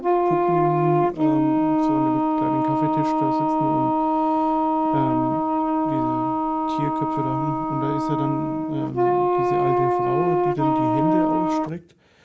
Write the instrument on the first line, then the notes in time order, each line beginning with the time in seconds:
saxophone
0.00 F4
1.12 D#4
8.91 F4
10.55 D#4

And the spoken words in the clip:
Puppen ähm, so an dem kleinen Kaffeetisch da sitzen und ähm, diese Tierköpfe da haben. Und da ist ja dann ähm, diese alte Frau, die dann die Hände ausstreckt.